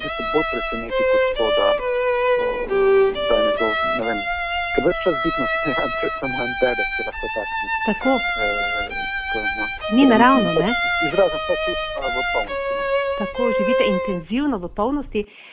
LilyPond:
\new Staff \with { instrumentName = "violin" } { \time 4/4 \tempo 4 = 135 e''2 c''4 d''4 | b'2 g'4 d''4 | e''4 f''2 e''4~ | e''2 g''2 |
a''2 f''2 | g''2 dis''2 | f''4 dis''2 f''4 | cis''2 c''2 | }